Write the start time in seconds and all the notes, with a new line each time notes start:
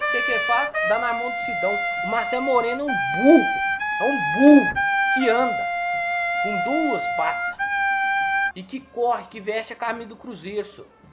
0.00 D5
0.73 D#5
0.93 F5
2.87 G5
3.79 G#5
4.74 G5
5.20 F5
7.58 G5